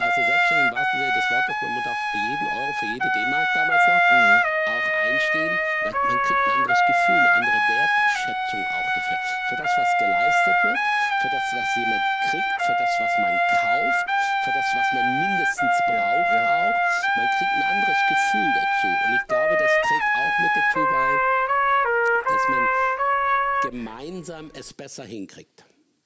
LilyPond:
\new Staff \with { instrumentName = "trumpet" } { \time 4/4 \tempo 4 = 81 f''4 fis''4 gis''2 | fis''4 f''4 dis''2 | cis''4 f''4 gis''4 fis''4~ | fis''4 f''4. gis''8 g''4~ |
g''4 f''2 g''4~ | g''4 f''2 g''4~ | g''2 dis''8. ais''16 gis''4 | c''4 cis''8 ais'8 c''4 cis''4 | }